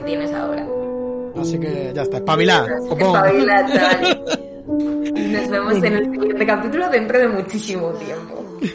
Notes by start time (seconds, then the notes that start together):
0.00 D4
0.66 B3
1.35 E3
1.68 F#3
1.98 G3
2.33 A3
2.65 B3
3.32 C4
3.98 C#4
4.68 D4
5.35 B3
5.98 C4
6.64 C#4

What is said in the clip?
tienes ahora. Así que ya está, espabilad. copón. Espabila, chaval. Y nos vemos en el siguiente capítulo dentro de muchísimo tiempo.